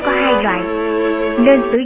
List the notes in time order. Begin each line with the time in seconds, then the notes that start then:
0.00 B3 F#4 B4 D5
0.23 G#4
0.44 A3 E4 A4 C#5
1.35 G4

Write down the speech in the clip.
có hai loại, nên sử